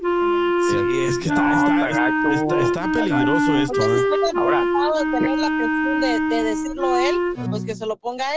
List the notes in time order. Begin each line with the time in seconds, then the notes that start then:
0.00 F4
1.26 D4
1.87 D#4
2.46 F4
2.78 D#4
3.07 D4
3.69 G4
4.31 F4
4.93 D#4
6.76 F4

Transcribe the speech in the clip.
Sí, es que está, No, está, está está, está peligroso esto. ¿eh? Ahora- de tener la presión de, de decirlo él, pues que se lo ponga a